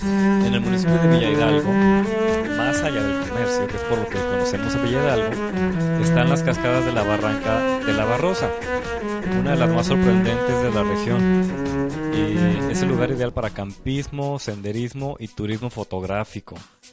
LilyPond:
\new Staff \with { instrumentName = "cello" } { \time 4/4 \tempo 4 = 146 g4. fis8 e4 d4 | g4 a4 d'4 cis'4 | b4 ais4 b4 cis'4 | b8 a8 gis8 fis8 e2 |
e'4 dis'8 cis'8 c'4 cis'8 b8 | ais4 b8 ais8 gis8 fis8 e4 | fis4 b4 gis4 fis4 | cis4 dis4 f8 cis8 fis8 dis8 | }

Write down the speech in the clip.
en el municipio de Villa Hidalgo, más allá del comercio, que es por lo que conocemos a Villa Hidalgo, están las cascadas de la barranca de la Barrosa, una de las más sorprendentes de la región. Y es el lugar ideal para campismo, senderismo y turismo fotográfico,